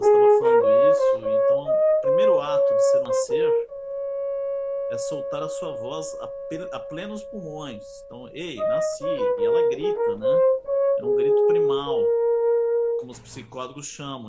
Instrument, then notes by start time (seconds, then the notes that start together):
horn
0.01 G#4
0.42 A#4
0.60 C#5
0.98 C5
1.21 C#5
1.65 D#5
2.03 C5
2.44 C#5
3.06 C5
3.29 A#4
3.68 C#5
8.57 D#5
9.00 C#5
9.17 B4
9.38 A#4
9.79 G#4
9.96 A#4
10.21 C5
10.64 C#5
11.02 G#4
11.86 A#4